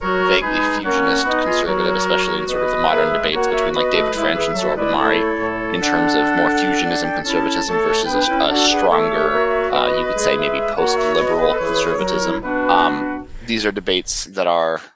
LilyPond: <<
  \new Staff \with { instrumentName = "flute" } { \time 4/4 \tempo 4 = 145 cis''4 b'4 cis''4 dis''4 | cis''2 dis''4 e''4 | fis''8 e''8 dis''4 e''4. d''8 | cis''2 fis''2~ |
fis''4 g''8 a''2 g''8~ | g''8 fis''4 e''2 dis''8~ | dis''4 e''4 fis''8 e''8 dis''4 | cis''2 b'2 | }
  \new Staff \with { instrumentName = "oboe" } { \time 4/4 ais'4 gis'4 fis'4. gis'8 | ais'2 b'2 | cis''4 b'2 a'8 b'8 | a'1~ |
a'2~ a'8 cis''4 b'8~ | b'8 a'8 b'8 cis''2 b'8~ | b'2 cis''4. b'8~ | b'4 ais'4 fis'2 | }
  \new Staff \with { instrumentName = "clarinet" } { \time 4/4 fis'4 dis'4 cis'4 dis'8 f'8 | fis'2. gis'4 | fis'2 e'8 gis'8 fis'8 e'8~ | e'2 d'2~ |
d'4. e'4 a'4 d'8 | e'8 fis'8 gis'8 a'8 g'8 fis'4.~ | fis'8 gis'4. fis'4. gis'16 a'16 | gis'4 fis'8 e'8 d'2 | }
  \new Staff \with { instrumentName = "bassoon" } { \time 4/4 fis4 gis4 ais4 b4 | fis2 b4 ais8 gis8 | ais4 b8 a8 gis8 e8 fis8 gis8 | a4 a,4 d2~ |
d8 d'4 cis'4 a4 b8 | cis'8 d'4 a4 ais4 b8~ | b8 gis4. ais4 b4 | e4 fis4 b,2 | }
>>